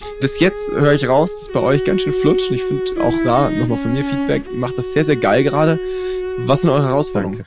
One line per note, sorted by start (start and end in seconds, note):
0.01 1.48 G#4
1.48 2.96 F#4
2.96 3.32 E4
3.32 3.68 D#4
3.68 4.42 C#4
4.45 7.41 F#4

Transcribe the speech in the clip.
Bis jetzt höre ich raus, dass bei euch ganz schön flutscht. Und ich finde auch da nochmal von mir Feedback. Ihr macht das sehr, sehr geil gerade. Was sind eure Herausforderungen?